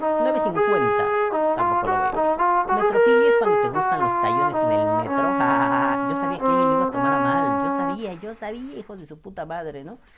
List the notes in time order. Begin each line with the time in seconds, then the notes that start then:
0.00 D#4
0.55 G#4
1.31 D#4
1.58 F4
1.86 F#4
2.15 D#4
2.38 F4
2.68 F#4
2.79 G#4
2.93 A#4
3.43 G#4
3.74 F#4
3.99 F4
4.52 D#4
5.05 C#4
6.39 C4
6.92 C#4